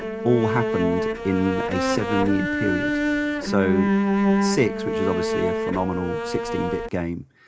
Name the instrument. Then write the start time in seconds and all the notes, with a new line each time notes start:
cello
0.00 A3
1.15 A#3
1.71 C4
1.99 A#3
2.26 D4
3.45 G3
4.58 A3
5.74 A#3